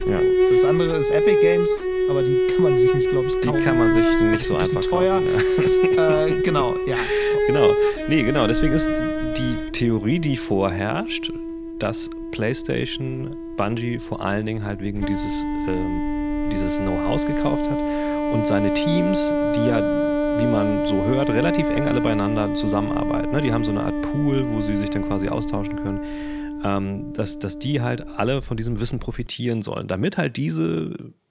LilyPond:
\new Staff \with { instrumentName = "viola" } { \time 4/4 \tempo 4 = 68 fis'4 gis'4 fis'2 | e'4 fis'2. | gis'4 dis'2 e'4~ | e'1~ |
e'4 d'2.~ | d'1~ | d'1~ | d'1 | }